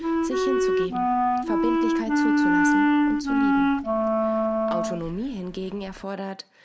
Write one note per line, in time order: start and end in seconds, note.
0.00 0.29 E4
0.29 0.87 F#4
0.87 1.43 B3
1.43 2.02 E4
2.06 3.22 D4
3.22 3.80 C#4
3.82 5.00 A3